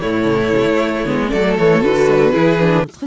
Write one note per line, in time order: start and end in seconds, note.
0.00 0.53 A2
0.00 1.04 A3
0.00 1.30 E4
0.00 1.29 C#5
0.56 1.07 A3
1.05 1.33 G#3
1.05 1.30 B3
1.29 1.58 F#3
1.29 1.81 A3
1.29 2.32 A4
1.29 1.55 D5
1.58 1.82 E3
1.58 1.83 C#5
1.81 2.34 D3
1.81 2.32 F#4
1.81 2.84 B4
2.32 2.84 E3
2.32 2.58 E4
2.32 2.84 G#4
2.60 2.84 D4